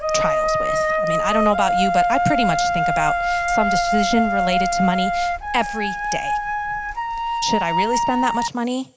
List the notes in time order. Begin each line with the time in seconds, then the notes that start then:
0.00 D#5
1.52 F5
5.40 G#5
6.94 A#5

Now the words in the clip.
trials with. I mean, I don't know about you, but I pretty much think about some decision related to money every day. Should I really spend that much money?